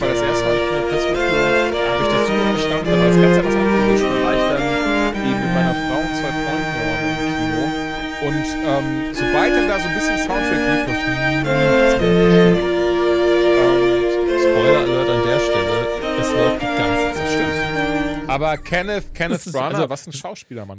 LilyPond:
<<
  \new Staff \with { instrumentName = "violin" } { \time 4/4 \tempo 4 = 105 d''4. dis''8 f''4 d''4 | dis''4 d''8 c''8 ais'4 dis''4 | f''4 g''2.~ | g''1 |
gis''4 g''4 gis''4 g''4 | f''4 dis''4 d''2~ | d''4 c''4 d''2 | dis''4 f''4 g''2 | }
  \new Staff \with { instrumentName = "violin" } { \time 4/4 ais'2 c''4 ais'4~ | ais'4 gis'4 g'2 | ais'1~ | ais'1~ |
ais'1 | c''4 a'4 ais'2~ | ais'4 c''4 ais'2~ | ais'8 a'8 ais'2. | }
  \new Staff \with { instrumentName = "viola" } { \time 4/4 f'1 | dis'4 f'4. dis'4. | d'4 dis'2.~ | dis'1 |
f'4 dis'4 ais4 dis'4 | c'4 f'2.~ | f'1 | dis'4 d'4 dis'4 d'4 | }
  \new Staff \with { instrumentName = "cello" } { \time 4/4 ais,4 ais4 a4 ais8 gis8 | g8 dis8 f4 g4 c'4 | ais8 gis8 g8 f8 dis2~ | dis2 dis'2 |
d'4 dis'4 d'4 dis'4 | a4 f4 ais2~ | ais4 a4 ais2 | c'4 ais4 dis2 | }
>>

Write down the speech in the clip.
weil das erste Mal im Kino der Pressevorführung habe ich das super verstanden. Da war das ganz anders abgemischt. Und dann war ich dann eben mit meiner Frau und zwei Freunden, da waren wir im Kino. Und ähm, sobald dann da so ein bisschen Soundtrack lief, du hast nichts mehr verstehen können. Ähm, Spoiler Alert an der Stelle. Es läuft die ganze Zeit Stimmt. Musik. Aber Kenneth, Kenneth Branagh, also- was ein Schauspieler, Mann.